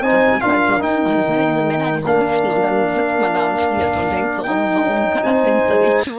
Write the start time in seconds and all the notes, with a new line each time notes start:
0.00 C4 D#4 C5 G#5
0.41 D4 F4 A#4 F5
0.79 D#4 G5
1.23 D#3
2.06 A#3 D4 F5
4.43 D#4 G5
4.82 C#4
5.23 C4 C5 G#5
5.67 G#3